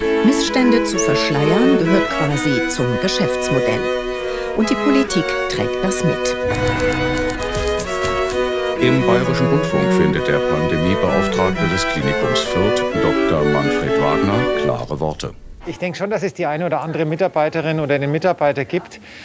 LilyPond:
<<
  \new Staff \with { instrumentName = "violin" } { \time 4/4 \tempo 4 = 130 a'4 b'4 cis''4 dis''4 | e''4 fis''4 dis''2~ | dis''2 e''4 fis''4 | dis''2 fis''2 |
dis''4 e''4 dis''4 e''8 dis''8 | cis''2 dis''2 | e''8 fis''8 g''4 fis''8 e''8 d''4 | e''4 fis''4 e''4 d''4 | }
  \new Staff \with { instrumentName = "violin" } { \time 4/4 e'2 a'2 | b'8 cis''8 b'2.~ | b'2. cis''4 | b'1~ |
b'4 cis''4 b'2~ | b'4 ais'4 b'2~ | b'4 e''4 c''4 b'4 | a'8 g'8 fis'8 gis'8 a'8 g'8 fis'4 | }
  \new Staff \with { instrumentName = "viola" } { \time 4/4 cis'4 e'2 fis'4 | e'8 cis'8 dis'8 e'8 fis'2~ | fis'2 gis'4 fis'4~ | fis'2 dis'2 |
gis'4 fis'2 e'8 fis'8 | gis'4 fis'2. | g'8 a'8 b'4 a'8 g'8 fis'4 | e'4 a8 b8 cis'4 d'8 fis'8 | }
  \new Staff \with { instrumentName = "cello" } { \time 4/4 a4 gis4 a4 gis8 fis8 | gis8 ais8 b2.~ | b4 ais4 gis4 ais4 | b1~ |
b4 ais4 b8 ais8 gis8 fis8 | e4 fis4 b4. a8 | g8 fis8 e8 e'8 a4 b4 | cis'4 d'4 a4 b8 a8 | }
>>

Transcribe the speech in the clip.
Missstände zu verschleiern gehört quasi zum Geschäftsmodell. Und die Politik trägt das mit. Im Bayerischen Rundfunk findet der Pandemiebeauftragte des Klinikums Fürth, Dr. Manfred Wagner, klare Worte. Ich denke schon, dass es die eine oder andere Mitarbeiterin oder einen Mitarbeiter gibt,